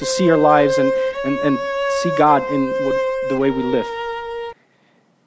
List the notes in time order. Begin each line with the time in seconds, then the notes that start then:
0.00 C5
1.13 C#5
2.26 C5
3.40 A#4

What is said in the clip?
to see our lives and, and, and see God in what, the way we live.